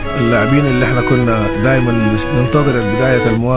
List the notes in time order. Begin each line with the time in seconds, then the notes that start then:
0.00 C#4 G#4 C#5 E5
0.61 D#4 F#4 F#5
0.92 B4
1.24 E4 G#5
1.57 D#4
1.86 C#4 C#5
2.15 B3
2.46 A3 F#5
2.77 B3 D#4 B4
3.08 A4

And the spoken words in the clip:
اللاعبين اللي إحنا كنا دائما ننتظر بدايه المو...